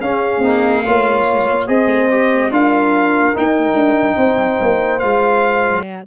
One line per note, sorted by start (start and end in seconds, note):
0.00 0.38 C#4
0.00 0.42 C#4
0.00 0.83 G#4
0.00 1.67 F5
0.38 0.80 C4
0.38 0.84 D#4
0.84 1.68 A#3
0.84 1.67 F4
0.84 1.68 C#5
1.67 2.50 C4
1.67 2.09 G#4
1.67 2.51 C5
1.67 2.51 D#5
2.10 2.51 G4
2.50 3.33 D4
2.50 3.34 F4
2.50 4.16 A#4
2.50 3.36 F5
3.34 5.00 D#4
3.34 3.73 D#4
3.34 4.99 G5
3.73 4.15 D4
4.16 4.58 C4
4.16 5.83 C5
4.61 5.02 A#3
4.99 5.83 G#3
4.99 5.83 F4
4.99 5.82 F5